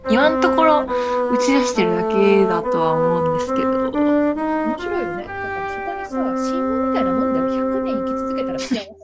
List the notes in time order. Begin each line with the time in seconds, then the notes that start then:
0.04 C4
0.87 B3
1.74 A3
2.62 B3
3.46 C4
3.92 D4
4.35 D#4
4.78 F4
5.26 G4
6.10 C4